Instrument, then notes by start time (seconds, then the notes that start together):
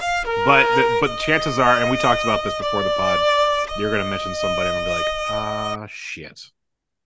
violin
0.00 F5
0.24 A#4
1.05 D#5
2.61 D5
3.67 D#5